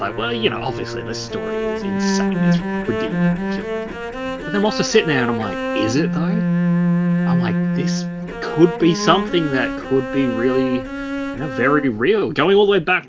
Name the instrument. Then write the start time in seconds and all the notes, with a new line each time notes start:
cello
0.00 A#2
1.29 A3
1.81 G3
2.33 F3
2.60 G3
2.85 A3
3.10 F3
3.36 G3
3.61 A3
3.91 A#3
4.13 C4
4.41 D4
4.66 C4
4.89 A#3
5.43 C4
5.95 F3
8.31 A#3
8.79 G#3
9.28 C#4
9.84 C4
10.86 C#4
11.38 C4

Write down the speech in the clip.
like, well, you know, obviously this story is insane. It's ridiculous. But then I'm also sitting there and I'm like, is it though? I'm like, this could be something that could be really, you know, very real. Going all the way back